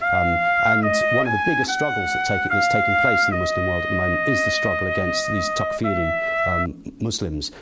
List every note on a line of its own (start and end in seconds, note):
0.00 0.82 F5
0.82 1.24 D#5
1.24 1.66 G#5
1.67 2.50 F#5
2.50 3.31 F5
3.31 5.81 D#5
5.83 6.66 E5